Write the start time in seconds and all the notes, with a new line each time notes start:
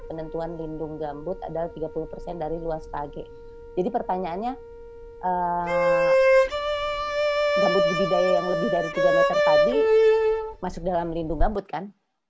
0.00 A#4
5.66 C5
6.50 D5
8.95 C#5
9.33 D5
9.71 A4